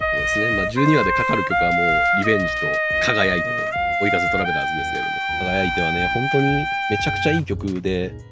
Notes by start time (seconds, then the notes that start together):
0.00 D#5
0.76 C5
1.49 F5
2.23 D#5
3.71 F5
4.44 G5